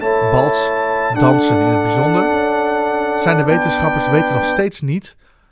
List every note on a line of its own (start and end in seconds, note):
0.00 1.14 A3
0.00 1.13 E4
0.00 1.14 C#5
0.00 1.15 A5
1.13 4.59 D4
1.13 2.30 D4
1.13 3.45 A4
1.13 3.46 F#5
2.31 3.46 C#4
3.45 4.62 B3
3.45 4.61 B4
3.45 4.62 G5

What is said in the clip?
balsdansen in het bijzonder, zijn de wetenschappers weten nog steeds niet